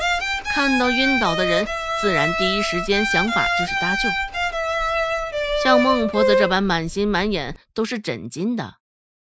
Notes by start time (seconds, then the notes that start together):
0.00 F5
0.20 G5
0.44 G#5
0.83 G5
1.24 D#5
1.65 E5
2.90 G5
3.27 F5
3.67 G5
4.33 F5
4.51 E5
5.32 D5
6.13 C5